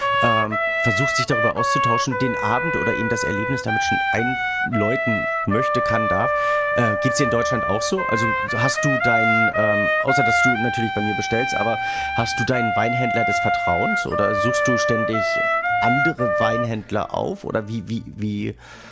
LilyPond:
\new Staff \with { instrumentName = "trumpet" } { \time 4/4 \tempo 4 = 115 cis''4 e''4. d''8 cis''4 | b'2. g''4 | fis''4 e''4. d''4.~ | d''2.~ d''16 c''8.~ |
c''16 d''8 dis''8 f''4 dis''4 f''8.~ | f''16 g''2.~ g''8. | f''2. d''4~ | d''4 e''4 f''4 d''4 | }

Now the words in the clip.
ähm, versucht, sich darüber auszutauschen, den Abend oder eben das Erlebnis damit schon einläuten möchte, kann, darf. Äh, Geht dir in Deutschland auch so? Also hast du deinen, ähm, außer dass du natürlich bei mir bestellst, aber hast du deinen Weinhändler des Vertrauens oder suchst du ständig andere Weinhändler auf oder wie, wie, wie,